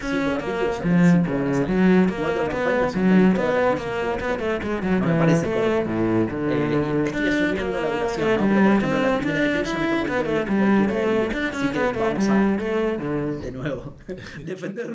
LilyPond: \new Staff \with { instrumentName = "cello" } { \time 4/4 \tempo 4 = 143 cis'4 ais4 f4 cis4 | fis4 ais4 b4 fis4 | b4 ais4 b8 a8 gis8 fis8 | e4 a4 a,4 d4~ |
d4 d'4 ais4. a8 | g4 c'4 d'4 e'4 | b8 a8 g4 a4 d'8 cis'8 | b8 a8 g4 a4 d4 | }